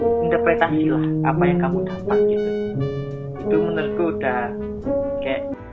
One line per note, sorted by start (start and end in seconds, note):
0.00 0.68 A#3
0.68 1.36 D#3
1.36 1.71 F3
1.71 2.05 F#3
2.05 2.74 G#3
2.74 3.44 C#3
3.44 4.84 G#3
4.85 5.54 C#4